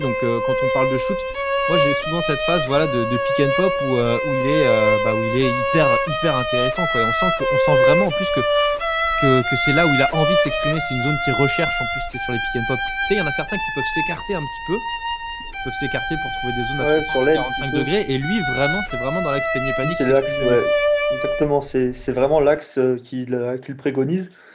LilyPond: \new Staff \with { instrumentName = "violin" } { \time 4/4 \tempo 4 = 89 c''2 cis''4 dis''4 | cis''2 c''2 | cis''4 dis''4 e''4 c''4 | d''4 e''4 f''4 d''8 dis''8 |
f''2 g''2 | a''4 ais''2 g''4~ | g''2. fis''4 | e''2 d''2 | }